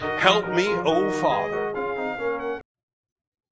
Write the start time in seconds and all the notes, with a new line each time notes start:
0.00 D#3 F#4 A#4 D#5
0.21 F3 F4 G#4
0.42 F#3 D#4 F#4 A#4
0.65 F3 F4 G#4
0.86 D#3 F#4 A#4 D#5
1.30 G#3 G#4 B4
1.51 F#4 A#4
1.71 C#4 F4 G#4 F5
1.95 C4 D#4
2.17 A#3 C#4 A#4
2.39 F#5